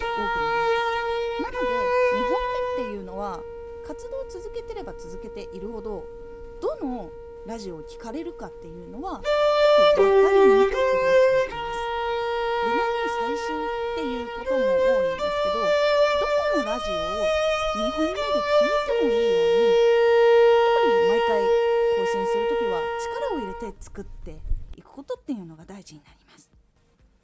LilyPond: \new Staff \with { instrumentName = "violin" } { \time 4/4 \tempo 4 = 81 ais'2 b'2 | ais'1~ | ais'1~ | ais'8 d''4 g'4 c''4 ais'8~ |
ais'2.~ ais'8 c''8~ | c''8 d''2 dis''4.~ | dis''8 d''4 ais'2~ ais'8~ | ais'1 | }